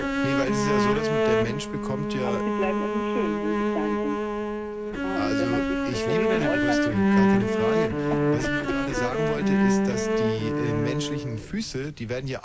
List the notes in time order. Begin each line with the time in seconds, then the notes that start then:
0.00 C#4
0.46 G#3
0.96 A3
1.47 G#3
4.95 C#4
5.93 A3
6.42 D4
6.93 G3
7.40 A3
7.91 D3
8.41 D4
8.64 C#4
8.92 B3
9.12 A3
9.40 G3
9.91 A3
10.38 D3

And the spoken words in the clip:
Nee, weil es ist ja so, dass der Mensch bekommt ja. Aber sie bleiben eben schön, wenn sie klein sind. Ja, und Also ich liebe deine Riesenäuter- Brüste, gar keine Frage. Was ich nur gerade sagen wollte, ist, dass die äh, menschlichen Füße, die werden ja